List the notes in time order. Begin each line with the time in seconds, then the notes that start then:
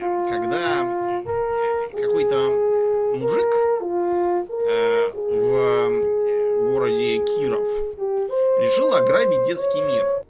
0.00 F4
1.25 A#4
1.93 G#4
3.20 A#4
3.80 F4
4.49 A#4
5.14 G#4
7.97 G4
8.29 C5
9.56 C#5